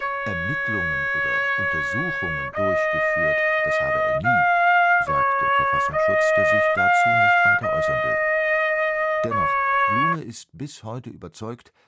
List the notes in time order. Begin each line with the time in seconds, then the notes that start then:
0.00 C#5
2.54 D#5
4.23 F5
5.06 C#5
5.92 D#5
6.76 F5
7.62 D#5
9.30 C#5